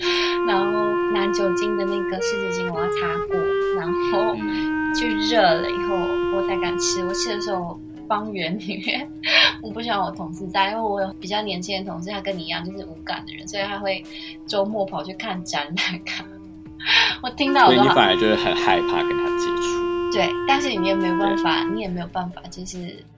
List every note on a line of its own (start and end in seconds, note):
0.00 2.16 F4
2.16 2.70 A#4
2.73 3.27 G#4
3.27 3.82 G4
3.82 4.36 F4
4.36 5.45 D#4
5.46 7.63 F4
7.63 17.44 D#4
17.44 20.71 F4
20.72 21.81 E4